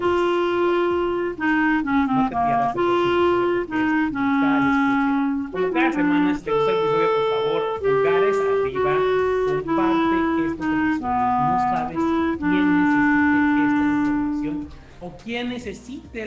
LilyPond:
\new Staff \with { instrumentName = "clarinet" } { \time 4/4 \tempo 4 = 131 f'2. dis'4 | cis'8 c'8 ais4 f'2 | dis'4 cis'2. | fis'8 e'8 d'4 a'2~ |
a'4 g'2 fis'4~ | fis'4 e'2 dis'4 | b2 e'4 d'4~ | d'1 | }